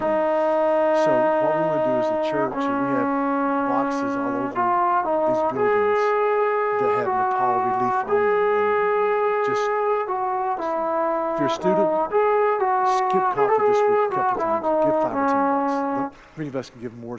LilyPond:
\new Staff \with { instrumentName = "trombone" } { \time 4/4 \tempo 4 = 119 dis'1~ | dis'4 cis'2.~ | cis'4 f'4 dis'4 gis'4~ | gis'2 fis'2 |
gis'1 | fis'4 e'2 dis'4 | gis'4 fis'4. gis'16 a'16 gis'4 | fis'8 e'8 dis'4 cis'2 | }